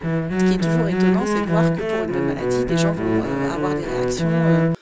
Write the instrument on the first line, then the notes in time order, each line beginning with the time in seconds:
cello
0.02 E3
0.29 F#3
0.60 E3
0.90 F#3
1.18 G#3
1.47 E3
1.79 A3
2.09 C#3
2.37 B2
2.68 E3
2.96 A2
3.24 C#3
3.54 D3
3.86 B2
4.18 E3